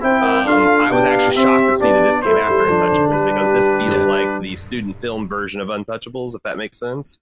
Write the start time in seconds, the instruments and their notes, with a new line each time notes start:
0.00 tuba C4, trombone E4, horn C5, trumpet G5
0.21 horn A#4
0.45 tuba D4, trombone F4, horn A4, trumpet F5
0.87 tuba B3, trombone D4, horn G4, trumpet G5
1.10 trumpet F5
1.35 tuba C4, trombone C4, trumpet E5
1.79 tuba B3, trombone D4, trumpet D5
2.21 tuba A3, trombone E4, horn A4, trumpet C5
2.49 tuba G3
2.67 tuba F3, trombone D4
2.91 tuba D3
3.11 tuba G3, horn G4, trumpet B4